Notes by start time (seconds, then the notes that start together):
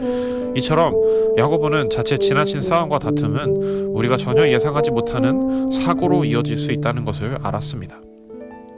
0.00 B3
0.88 A3
2.16 G3
2.60 F#3
3.01 D3
3.42 G3
4.30 A3
4.75 A#3
5.15 C4
6.03 D3